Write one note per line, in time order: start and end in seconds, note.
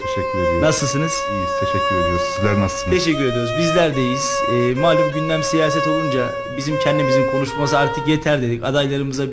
0.00 0.79 C5
0.79 3.10 C#5
3.10 3.89 D#5
3.93 4.72 C#5
4.75 5.12 C5
5.12 6.69 C#5
6.69 7.45 C5
7.45 8.24 A#4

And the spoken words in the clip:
Teşekkür ediyoruz. Nasılsınız? İyiyiz. Teşekkür ediyoruz. Sizler nasılsınız? Teşekkür ediyoruz. Bizler deyiz. Ee, malum gündem siyaset olunca bizim kendimizin konuşması artık yeter dedik. Adaylarımıza